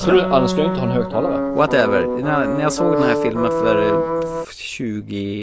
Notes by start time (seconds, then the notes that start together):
0.01 F#3
1.10 C#3
1.66 B2
2.21 C#3
2.75 D3
3.33 E3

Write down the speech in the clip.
skulle, annars skulle jag inte ha en högtalare. Whatever. När, när jag såg den här filmen för 20